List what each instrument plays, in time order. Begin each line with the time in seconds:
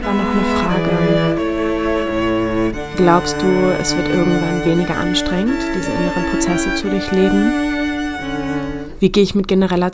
0.00 cello G#3, viola B3, violin B4 E5
0.69 cello E3, viola E4, violin G#4 D5
1.36 cello A3, violin A4 C#5
2.08 cello A2
2.72 cello D3, viola D4, violin F#5
4.78 cello D4
5.46 cello C#4, viola E4, violin A5
5.83 viola D4
6.17 viola E4
6.48 violin G5
6.82 cello D4, viola D4, violin F#5
8.19 cello D3, viola C#4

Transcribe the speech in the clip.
war noch eine Frage. Glaubst du, es wird irgendwann weniger anstrengend, diese inneren Prozesse zu durchleben? Wie gehe ich mit genereller